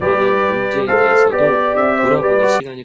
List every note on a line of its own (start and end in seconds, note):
0.00 0.85 G3
0.00 0.88 G4
0.00 0.87 B4
0.00 0.86 D5
0.86 1.31 A3
0.86 1.30 A4
0.86 1.31 C5
0.86 1.30 F5
1.30 1.75 B3
1.30 2.40 G4
1.30 1.75 D5
1.30 1.97 D5
1.75 2.20 C4
1.75 2.19 E5
1.97 2.19 C5
2.19 2.60 G3
2.19 2.60 B4
2.19 2.60 D5
2.42 2.60 F#4